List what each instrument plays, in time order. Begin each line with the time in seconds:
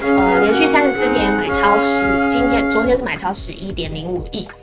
0.00 clarinet C#4, double bass C#4, saxophone G#4, trumpet F5
0.26 double bass B3
0.47 double bass A#3, saxophone F#4, trumpet F#5
0.94 double bass C4, clarinet D#4, saxophone G#4
1.46 clarinet C#4, double bass C#4, trumpet F5